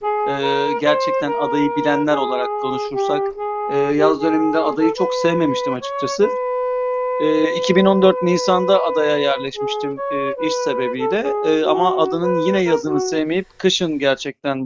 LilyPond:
\new Staff \with { instrumentName = "saxophone" } { \time 4/4 \tempo 4 = 145 gis'4 ais'4 c''4 ais'4~ | ais'4 gis'2 g'4 | gis'4. g'8 gis'4. a'8 | b'2 cis''4 b'4~ |
b'1~ | b'2. gis'4 | cis''4 b'4. a'8 gis'4 | fis'4. b'4 ais'8 fis'4 | }